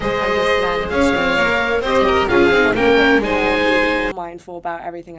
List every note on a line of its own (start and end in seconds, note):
0.00 0.91 G#3
0.00 1.37 G#4
0.00 0.92 C5
0.00 0.88 D#5
0.89 1.14 C#4
0.89 1.81 C#5
0.89 1.81 F5
1.15 1.37 C4
1.37 1.80 A#3
1.37 1.83 A#4
1.80 2.26 C4
1.80 2.29 G4
1.80 2.04 C5
1.80 2.28 D#5
2.07 2.29 A#4
2.28 2.49 C#4
2.28 2.52 F4
2.28 2.75 G#4
2.28 2.74 F5
2.49 2.72 C4
2.49 2.76 D#4
2.74 3.19 A#3
2.74 3.22 C#4
2.74 3.23 A#4
2.74 3.21 G5
3.19 4.10 G#3
3.19 4.12 D#4
3.19 4.12 C5
3.19 4.12 G#5